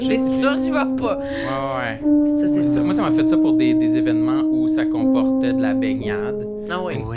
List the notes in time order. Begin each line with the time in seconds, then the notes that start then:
0.00 C4
1.00 C#4
2.01 D4
3.00 D#4
4.98 C4
6.00 G#3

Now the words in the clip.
C'est sûr, j'y vais pas. Ouais, ouais. Ça, c'est Ça- ça. Moi, ça m'a fait ça pour des, des événements où ça comportait de la baignade, Ah oui. une Oui.